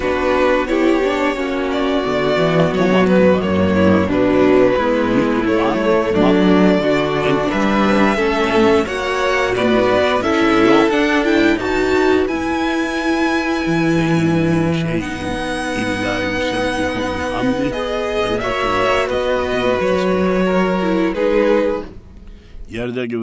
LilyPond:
<<
  \new Staff \with { instrumentName = "violin" } { \time 4/4 \tempo 4 = 88 b'4 cis''4. d''4. | cis''8 b'8 cis''4 b'2 | cis''4 d''2 e''4~ | e''4 fis''4 d''4 e''4 |
fis''8 g''8 a''4 gis''2~ | gis''2 fis''2~ | fis''2 dis''4 e''4 | dis''4 cis''2 b'4 | }
  \new Staff \with { instrumentName = "violin" } { \time 4/4 fis'4 g'4 fis'2~ | fis'4. e'8 d'4 e'4~ | e'4 d'4 fis'4 b'4 | a'4 cis''4 b'4 a'4~ |
a'4 b'2.~ | b'1~ | b'2. cis''4 | b'2 ais'4 gis'4 | }
  \new Staff \with { instrumentName = "viola" } { \time 4/4 d'4 e'8 d'8 cis'4 b4~ | b4 ais4 fis4 b4 | a2 d'2 | cis'4 fis'2 e'4 |
d'8 e'8 fis'4 e'2~ | e'2 dis'2~ | dis'2 gis'4 fis'4~ | fis'2~ fis'8 e'8 dis'4 | }
  \new Staff \with { instrumentName = "cello" } { \time 4/4 b2 ais4 d8 e8 | fis4 fis,4 b,4 gis4 | a4 fis4 d4 g4 | a4 ais4 b4 cis'4 |
d'4 dis'4 e'2 | e2 b2~ | b2. ais4 | b4 fis2 gis4 | }
>>